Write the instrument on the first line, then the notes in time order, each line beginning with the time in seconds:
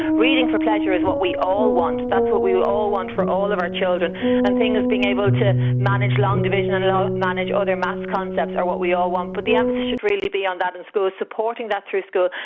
tuba
0.00 D#4
1.05 C#4
1.57 B3
2.10 A#3
3.16 F#3
4.20 B3
5.25 B2
6.33 F#3
9.45 B3